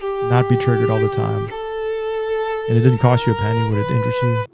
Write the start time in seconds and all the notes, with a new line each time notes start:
0.00 G4
1.50 A4
2.97 A#4
3.72 B4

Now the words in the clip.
not be triggered all the time, and it didn't cost you a penny, would it interest you?